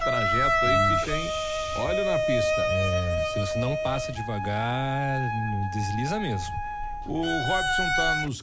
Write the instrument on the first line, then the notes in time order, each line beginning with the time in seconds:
violin
0.00 E5
1.07 D#5
4.15 G#5
7.22 F#5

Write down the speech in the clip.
trajeto aí, porque tem óleo na pista. É, se você não passa devagar, desliza mesmo. O Robson está nos